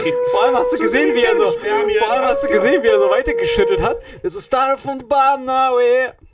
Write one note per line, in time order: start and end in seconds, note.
0.00 0.80 B4
0.82 1.61 A#4
1.61 2.01 G#4
2.06 2.84 C#5
2.84 3.23 C5
3.23 4.03 A#4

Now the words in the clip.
Vor allem hast du So gesehen, wie er so, vor allem hast du gesehen, wie er so weitergeschüttelt hat. So, start from the bottom now, ey.